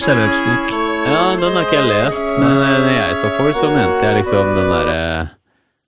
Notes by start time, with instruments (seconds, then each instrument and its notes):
0.00 bassoon C#4, clarinet E4, oboe G#4, flute C#5
0.70 bassoon A3, oboe C#5
1.37 clarinet G#4, oboe C5, flute D#5
1.45 bassoon G#3
2.10 bassoon C#4, oboe C#5, flute E5
3.52 bassoon A#3, clarinet F#4, flute F#5
4.23 bassoon B3, oboe B4, flute D5